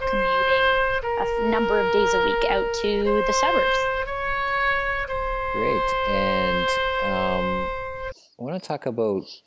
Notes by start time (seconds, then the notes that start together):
0.00 C5
1.02 A#4
3.05 C5
4.05 C#5
5.08 C5